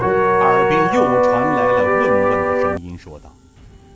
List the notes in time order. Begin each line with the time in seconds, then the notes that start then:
0.00 F#3 F#4 A#4 C#5
0.90 B3 B4 D5
1.85 G4